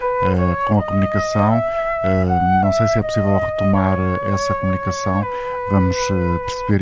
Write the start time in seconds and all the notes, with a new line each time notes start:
0.00 B4
0.37 C#5
0.77 D#5
1.50 E5
2.27 F#5
2.62 E5
3.00 D#5
3.74 C#5
5.22 B4